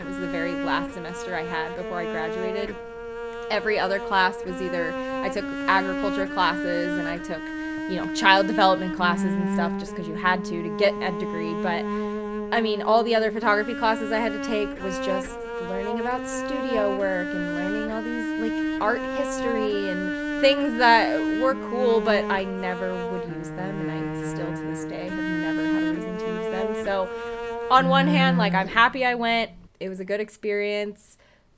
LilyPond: \new Staff \with { instrumentName = "cello" } { \time 4/4 \tempo 4 = 67 cis'4 ais4 a4 ais4~ | ais4 c'4 cis'4 d'4 | dis'2 g4 gis4~ | gis2. cis'4~ |
cis'8 c'8 ais4 c'4 d'4 | dis'4 c'4 d'4 dis'4 | gis4 ais4 dis2 | dis'4 a4 ais4 f4 | }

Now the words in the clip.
it was the very last semester i had before i graduated every other class was either I took agriculture classes and I took, you know, child development classes and stuff just because you had to to get a degree. But I mean, all the other photography classes I had to take was just learning about studio work and learning all these like art history and things that were cool, but I never would use them. And I still to this day have never had a reason to use them. So, on one hand, like I'm happy I went, it was a good experience,